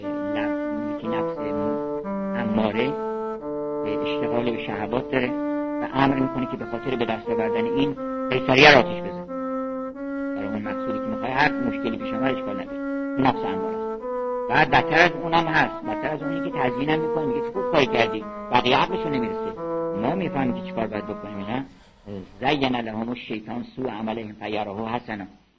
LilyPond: \new Staff \with { instrumentName = "bassoon" } { \time 4/4 \tempo 4 = 89 d'4. e8 d4 g4 | a4 d2~ d8. d'16~ | d'8. e'4 f'4 ais4 c'16~ | c'8. f4 c'4 cis'4 c'16~ |
c'8. cis'4 c'4 cis'4 a16~ | a8. b4 e4 e'8. dis'8 | cis'8 b8 ais4 b8 a8 gis4 | a4 e4 fis4 gis4 | }